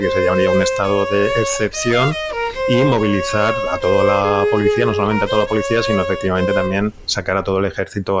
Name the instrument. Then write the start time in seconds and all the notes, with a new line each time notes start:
violin
0.00 C5
0.83 C#5
1.73 D#5
1.92 F5
2.11 D#5
2.31 A#4
2.54 C5
2.98 C#5
3.80 C5
4.22 G#4
5.08 A#4
5.26 C5
5.47 C#5
6.35 C5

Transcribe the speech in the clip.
que se llamaría un estado de excepción, y movilizar a toda la policía, no solamente a toda la policía, sino efectivamente también sacar a todo el ejército